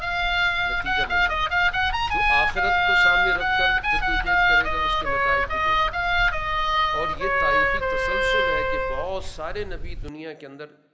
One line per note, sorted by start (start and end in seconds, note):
0.00 0.84 F5
0.84 1.05 F#5
1.09 1.28 F5
1.28 1.49 D#5
1.50 1.71 F5
1.73 1.92 F#5
1.92 2.10 A#5
2.10 2.52 G#5
2.55 3.39 F5
3.39 3.81 F#5
3.83 4.01 G#5
4.01 4.22 F#5
4.25 4.63 F5
4.63 5.04 D#5
5.04 5.46 C#5
5.49 5.91 D#5
5.92 6.31 F5
6.31 7.15 D#5
7.19 7.80 C#5
7.80 9.06 C5